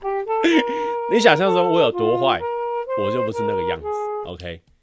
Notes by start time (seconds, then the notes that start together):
0.01 G4
0.25 A4
0.50 A#4
1.43 A4
1.89 F4
2.38 A#4
2.85 C5
3.31 A#4
3.79 G#4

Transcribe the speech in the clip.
你想象中我有多坏，我就不是那个样子。OK，